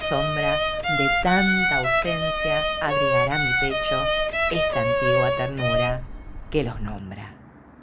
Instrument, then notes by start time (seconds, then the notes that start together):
violin
0.00 D#5
0.83 F5
1.26 F#5
1.83 E5
2.05 D#5
2.88 C#5
3.31 F#5
3.70 D#5
4.32 E5
4.53 D#5
4.72 C#5
5.58 D#5